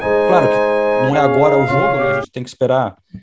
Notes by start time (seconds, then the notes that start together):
0.00 G#3 D#4 C5 G#5
1.10 C#4 G#4 F5
1.42 D#4
1.67 C#3 F4 C#5
1.98 G4